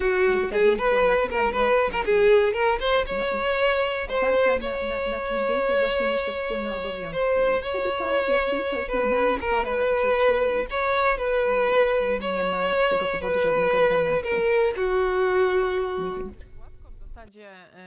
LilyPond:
\new Staff \with { instrumentName = "violin" } { \time 4/4 \tempo 4 = 118 fis'4 gis'8 b'4 ais'8 b'8. ais'16 | gis'4 ais'8 c''8 cis''2 | c''4 cis''2.~ | cis''2 c''4 cis''4~ |
cis''4. b'4 ais'8 b'4~ | b'4 cis''4 b'2 | cis''2 b'2 | ais'4 fis'2. | }